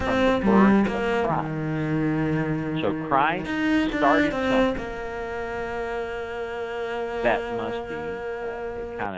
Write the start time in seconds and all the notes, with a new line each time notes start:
0.00 C4
0.42 G3
0.87 A#3
1.29 D#3
3.45 D#4
3.92 D4
4.31 C4
4.77 A#3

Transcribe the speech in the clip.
from the birth of Christ. So Christ started something that must be uh, it kind